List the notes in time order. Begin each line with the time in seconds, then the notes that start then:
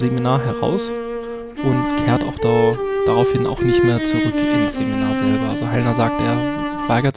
0.00 A#3
1.56 D4
2.38 A4
2.74 G4
3.57 F4
3.95 D#4
4.32 D4
4.73 C4
5.50 D4